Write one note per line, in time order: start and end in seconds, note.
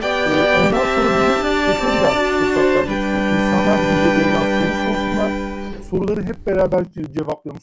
0.00 0.71 B3
0.00 2.14 G4
0.00 0.72 D5
0.00 0.72 G5
0.71 1.41 C4
0.71 1.43 E5
0.71 2.88 A5
1.41 1.76 D4
1.41 2.50 D5
1.78 2.12 C4
2.12 2.84 D4
2.12 2.84 F#4
2.53 2.87 C5
2.84 5.71 G3
2.84 5.69 D4
2.84 5.72 B4
2.84 5.74 G5